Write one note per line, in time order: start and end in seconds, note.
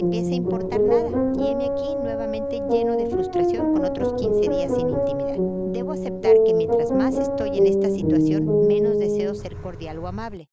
0.00 0.44 F3
0.45 0.67 F#3
0.73 0.88 G#3
0.88 1.10 A#3
1.13 1.35 C4
1.37 2.69 C#4
2.69 3.11 A#3
3.11 3.34 F#4
3.34 3.56 F4
3.58 3.77 D#4
3.77 3.99 C#4
3.99 4.22 B3
4.23 4.45 G#3
4.46 4.68 C#4
4.69 4.91 B3
4.92 5.36 C#4
5.36 6.23 F#3
6.23 6.68 A3
6.68 6.89 A#3
6.89 7.11 C4
7.14 7.56 C#4
7.56 8.00 G3
8.02 8.46 D#3
8.46 9.35 G#3